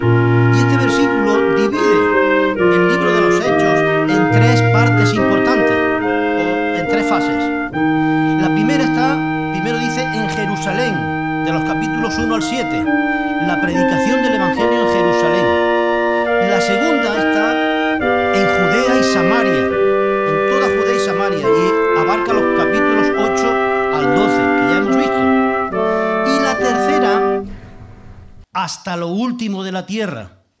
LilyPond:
<<
  \new Staff \with { instrumentName = "trumpet" } { \time 4/4 \tempo 4 = 70 ais'2 c''4 d''4 | dis''8. f''4~ f''16 dis''4 f''4~ | f''4 g''2.~ | g''2~ g''8 f''8 g''4 |
a''4 ais''2 f''4 | g''4 f''4 dis''4 d''4~ | d''4 c''4 d''4 e''4 | f''4 e''4 d''2 | }
  \new Staff \with { instrumentName = "clarinet" } { \time 4/4 f'4. g'8 gis'8 c''8 ais'8 gis'8 | g'8. gis'16 ais'8. gis'16 g'4 c''4 | ais'1~ | ais'1 |
c''4 d''2. | dis''4 d''4 c''4 b'4~ | b'4 a'4 g'2~ | g'2 a'4 g'4 | }
  \new Staff \with { instrumentName = "clarinet" } { \time 4/4 cis'2 dis'4 f'4 | ais8 dis'4 d'8 dis'2 | d'4 dis'2.~ | dis'1~ |
dis'4 f'2 ais'4~ | ais'4 g'2.~ | g'4 e'8 f'8 e'8 d'8 c'4 | d'4 c'4 a4 b4 | }
  \new Staff \with { instrumentName = "tuba" } { \time 4/4 ais,4 ais4 gis8 g8 f4 | dis4 ais,4 c'8 ais8 gis4 | ais4 dis2.~ | dis2 dis'4 d'4 |
c'4 ais2. | dis'4 b4 c'4 g4~ | g4 a4 b4 c'4 | b4 c'4 fis4 g4 | }
>>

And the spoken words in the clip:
Y este versículo divide el libro de los Hechos en tres partes importantes, o en tres fases. La primera está, primero dice, en Jerusalén, de los capítulos 1 al 7, la predicación del Evangelio en Jerusalén. La segunda está en Judea y Samaria, en toda Judea y Samaria, y abarca los capítulos 8 al 12, que ya hemos visto. Y la tercera, hasta lo último de la tierra.